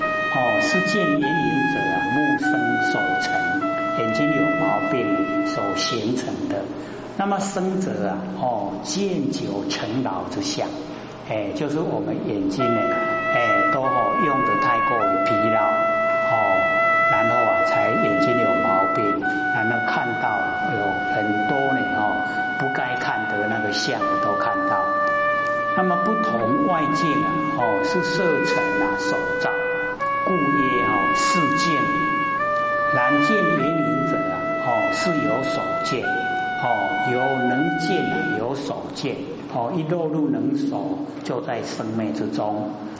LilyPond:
\new Staff \with { instrumentName = "trumpet" } { \time 4/4 \tempo 4 = 50 dis''4 gis''4 fis''4 e''4~ | e''4 dis''2.~ | dis''2~ dis''8 e''4 cis''8~ | cis''8 e''2.~ e''8 |
fis''1 | d''2 cis''4 b'4~ | b'4 cis''2 d''4 | e''2 fis''2 | }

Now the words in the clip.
哦，是见眼影者啊，目生所成，眼睛有毛病所形成的。那么生者啊，哦，见久成老之相。哎，就是我们眼睛呢，哎，都哦用的太过于疲劳哦，然后啊，才眼睛有毛病，然后看到有很多呢哦，不该看的那个相都看到。那么不同外境啊，哦，是色尘啊所造，故曰哦是见。然见眼明者啊，哦是有所见，哦有能见啊，有所见。哦，一落入能所，就在生灭之中，